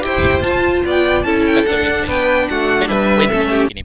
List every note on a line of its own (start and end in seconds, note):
0.00 0.40 E4
0.00 0.41 G4
0.00 0.85 C5
0.00 0.42 G5
0.40 0.81 F4
0.40 1.25 F4
0.40 0.82 A5
0.85 1.24 B3
0.85 1.25 D5
0.85 1.22 G5
1.22 1.65 C#4
1.22 1.66 E4
1.22 2.06 A4
1.22 1.43 A5
1.46 1.65 G5
1.65 2.07 D4
1.65 3.30 D4
1.65 2.06 F#5
2.06 2.48 B3
2.06 2.46 B4
2.06 2.48 G5
2.48 2.88 A3
2.48 2.89 F#4
2.48 2.87 F#5
2.87 3.28 G3
2.87 3.29 B4
2.87 3.69 E5
3.29 3.69 A3
3.29 3.69 C#4
3.29 3.49 A4
3.49 3.69 G4